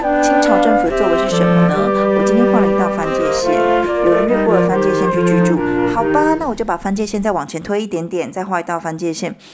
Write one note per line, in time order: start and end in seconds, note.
0.00 0.85 B3
0.00 0.87 D4
0.00 0.86 D5
0.00 0.45 G5
0.46 0.89 F5
0.87 1.30 C4
0.87 1.29 G4
0.87 1.73 C5
0.87 1.31 E5
1.29 1.73 F3
1.29 1.71 A4
1.29 3.00 D5
1.72 3.02 G3
1.72 3.42 G4
1.72 3.00 B4
3.00 3.20 C4
3.00 3.85 C5
3.00 3.42 D#5
3.20 3.41 A#3
3.41 3.84 A3
3.41 4.27 F4
3.41 3.86 F5
3.85 4.06 A#3
3.85 5.13 A#4
3.85 4.27 D5
4.07 4.28 A3
4.27 4.49 G3
4.27 4.47 D#4
4.27 4.49 D#5
4.47 4.70 F3
4.47 4.68 F4
4.47 4.70 D5
4.70 5.12 D#3
4.70 5.12 G4
4.70 5.55 C5
5.12 5.56 F3
5.12 5.34 F4
5.12 5.55 A4
5.35 5.55 D#4
5.55 5.96 A#2
5.55 5.98 D4
5.55 5.98 F4
5.55 6.40 A#4
5.96 6.39 D#3
5.96 6.41 D#4
5.96 6.40 G4